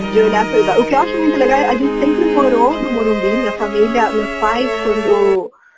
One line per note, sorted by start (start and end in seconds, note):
0.00 0.46 G3
0.00 1.79 D#4
0.00 0.90 A#4
0.00 0.90 D#5
0.46 0.91 D#3
0.91 3.58 G#3
0.91 1.80 G#4
0.91 1.80 C5
1.79 2.68 C4
1.79 2.68 D#4
1.79 2.70 G#4
2.68 4.50 G#4
2.68 3.57 C5
2.68 3.59 D#5
3.58 4.47 C#4
3.58 5.35 C#5
3.58 5.35 E5
4.47 5.35 A3
4.47 5.35 A4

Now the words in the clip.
de olhar O que eu acho muito legal, a gente sempre morou no Morumbi, minha família, meus pais, quando